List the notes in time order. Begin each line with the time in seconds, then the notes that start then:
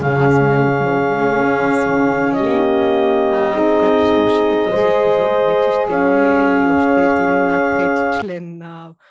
0.00 C#3 C#4 G#4 F5
1.18 C#4
2.32 G4 D#5
2.39 A#3
3.51 C4 D#4 G#4
4.70 G#3 G#4 C5
5.88 C#4 C#5 F5